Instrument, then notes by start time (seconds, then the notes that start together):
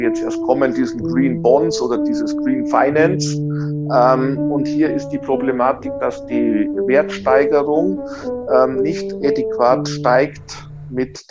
tuba
0.00 E4
0.99 E3
1.45 A3
1.93 D4
2.91 D3
4.35 D4
4.84 C#4
5.30 B3
5.84 C#4
6.29 D4
6.73 G3
7.26 A3
7.72 D4
7.96 C#4
8.23 B3
8.47 A3
8.73 G3
9.21 A3
9.68 D3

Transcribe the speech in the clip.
jetzt erst kommen, diesen Green Bonds oder dieses Green Finance. Ähm, und hier ist die Problematik, dass die Wertsteigerung ähm, nicht adäquat steigt mit